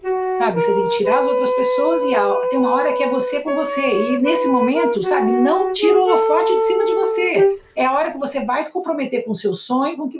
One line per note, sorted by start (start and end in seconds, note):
0.00 0.51 F#4
0.53 1.03 A#4
1.03 3.44 B4
3.44 4.21 C#5
4.22 4.72 B4
4.72 4.97 A#4
5.00 5.77 F#4
5.78 6.03 G#4
6.03 7.32 A4
7.32 7.58 G4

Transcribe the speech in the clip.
Sabe? Você tem que tirar as outras pessoas e tem uma hora que é você com você. E nesse momento, sabe, não tira o holofote de cima de você. É a hora que você vai se comprometer com o seu sonho, com o que